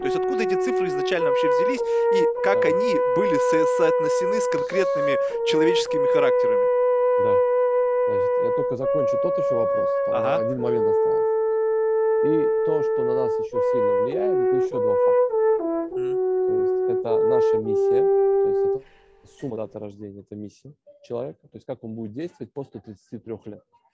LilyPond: \new Staff \with { instrumentName = "horn" } { \time 4/4 \tempo 4 = 102 fis'2 b'4 ais'4 | b'1 | cis''4 ais'4 b'2~ | b'2. cis''4~ |
cis''2 a'2~ | a'2. b'4 | fis'4 b'4 a'8 e'8 fis'4~ | fis'4 a'4 g'2 | }